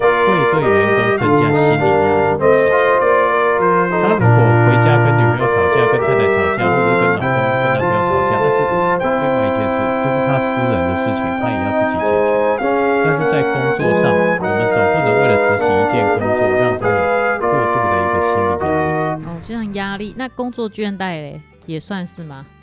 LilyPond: <<
  \new Staff \with { instrumentName = "trumpet" } { \time 4/4 \tempo 4 = 100 d''4 dis''4 f''2 | dis''4 d''4 c''4 ais'4~ | ais'4 d''4 e''4 f''4 | g''4 a''2 g''4~ |
g''1 | gis''4 f''4 fis''4 gis''4 | fis''8 f''4. fis''8 f''8 dis''4 | f''4 d''2 dis''4 | }
  \new Staff \with { instrumentName = "horn" } { \time 4/4 ais'2 a'4 ais'4 | c''4. ais'4 a'8 f'4~ | f'4 ais'2 a'4 | c''1~ |
c''2. dis''4 | c''4 gis'4 ais'4 b'4 | ais'4 b'4 ais'8 gis'8 fis'4 | b'4 ais'2. | }
  \new Staff \with { instrumentName = "trombone" } { \time 4/4 f'4 g'4 f'8 dis'8 d'4 | c'8 f'2 dis'8 d'4~ | d'4 f'4 g'4 c'4 | e'4 f'2 e'4~ |
e'2. dis'4~ | dis'4 cis'2 gis4 | dis'2 d'4 dis'4 | gis'4 f'2 fis'4 | }
  \new Staff \with { instrumentName = "tuba" } { \time 4/4 ais4 g4 d4 g4 | a4 ais4 f4 ais,4~ | ais,4 ais8 a8 g4 f4 | c4 f8 g8 a8 f8 c'4~ |
c'1 | gis4 cis'4 ais4 f4 | fis4 gis4 ais8 b16 ais16 b4 | gis4 ais2 dis4 | }
>>